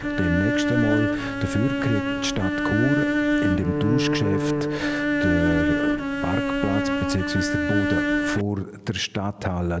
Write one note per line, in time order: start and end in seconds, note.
0.02 1.18 D4
1.18 2.38 C#4
2.40 3.60 D4
3.61 4.79 D3
4.79 5.98 D4
5.98 7.18 C#4
7.18 8.38 D4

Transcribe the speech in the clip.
demnächst einmal. Dafür kriegt die Stadt Chur in dem Tauschgeschäft der Parkplatz bzw. der Boden vor der Stadthalle.